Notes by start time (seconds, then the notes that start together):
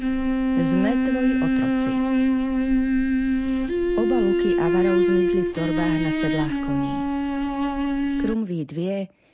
0.00 C4
3.68 F4
5.56 D#4
6.48 C#4